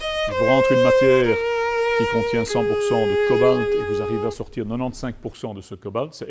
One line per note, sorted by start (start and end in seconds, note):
0.00 0.30 D#5
0.30 1.23 C5
1.23 2.46 A#4
2.47 4.33 G#4